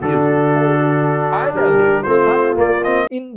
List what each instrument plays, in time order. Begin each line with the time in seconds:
0.00 tuba D3, trombone D4, horn F#4, trumpet A4
1.52 tuba G3, horn G4, trumpet A#4
2.03 tuba A3, trombone C4, horn F4, trumpet C5
2.55 trombone A#3, tuba A#3, trumpet D5
2.83 trombone C4, trumpet D#5